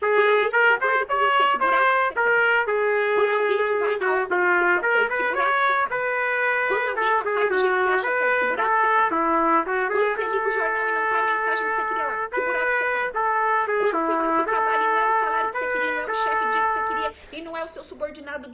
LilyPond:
\new Staff \with { instrumentName = "trumpet" } { \time 4/4 \tempo 4 = 112 gis'4 ais'8 c''8 cis''4 c''4 | ais'4 gis'2~ gis'8 fis'8 | f'4 ais'8 b'8 cis''4 b'4~ | b'4 a'8 gis'8 fis'4 b'4 |
a'4 e'4 fis'8 gis'8 a'4~ | a'2. b'4~ | b'8 a'4 gis'8 e'4 a'4~ | a'4 b'4 a'2 | }